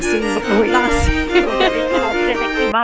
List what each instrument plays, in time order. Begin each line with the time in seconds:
0.00 cello D4, viola F4, violin A#4 G#5
0.20 cello A#3, viola D4, violin A#5
0.42 cello C4, viola D#4, violin F#5
0.64 cello D4, viola F4, violin F5
0.84 cello A#3, viola D4
1.04 viola D#4, cello D#4, violin G5
1.28 cello D4, viola F4, violin F5
1.46 cello C4, viola G4, violin C5 D#5
1.68 cello A#3, viola D#4
1.90 cello C4, viola G#4, violin F5
2.10 cello D4, viola F4, violin A#4
2.33 cello D#4, viola G4, violin G5
2.52 viola A4, violin C5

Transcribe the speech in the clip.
ses... Oui. Dans ses... Vous avez tout compris, effectivement.